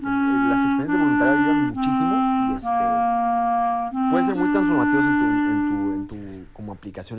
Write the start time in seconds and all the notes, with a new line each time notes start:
0.00 C#4
0.85 D4
1.72 C4
2.62 A#3
3.91 C4
4.33 D4